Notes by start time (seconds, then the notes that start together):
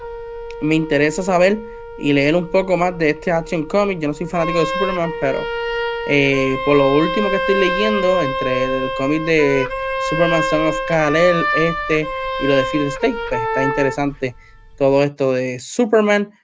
0.00 A#4
4.32 C5
5.02 A#4
6.31 C5
9.37 B4
9.69 C5
10.98 D5
12.01 C5
12.99 A#4
13.31 A4